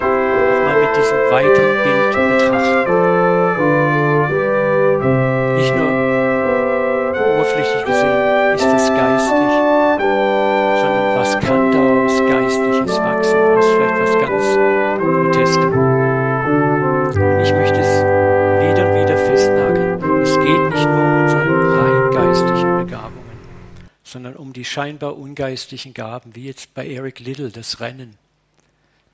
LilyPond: <<
  \new Staff \with { instrumentName = "trumpet" } { \time 4/4 \tempo 4 = 84 c''2 d''4 e''8 f''8 | d''2. e''4~ | e''2 fis''4 g''4 | a''2 g''2 |
e''2 d''4 c''4 | b'4 c''4 a'2 | g'1 | c''4 ais'2 a'4 | }
  \new Staff \with { instrumentName = "horn" } { \time 4/4 g'4 a'8 c''4 b'8 c''4~ | c''4 b'8 a'8 b'4 c''4~ | c''2. d''4 | e''4 d''4 b'2 |
g'2 a'2 | g'2. fis'4 | d'1 | g'4 f'4 g'4. f'8 | }
  \new Staff \with { instrumentName = "trombone" } { \time 4/4 e'2 g'2 | a'4 f'4 g'2~ | g'2 a'4 g'4~ | g'4 fis'4 d'2 |
c'2 a2 | d'4 c'4 e'4 d'8 c'8 | b1 | c'4 d'4 c'2 | }
  \new Staff \with { instrumentName = "tuba" } { \time 4/4 c'8 b8 a4 g4 c'4 | f4 d4 g4 c4 | c'4 b4 a4 b4 | c'4 d'4 g2 |
c'2 fis2 | g4 e4 c4 d4 | g,2. g8 f8 | dis4 d4 e8 c8 f4 | }
>>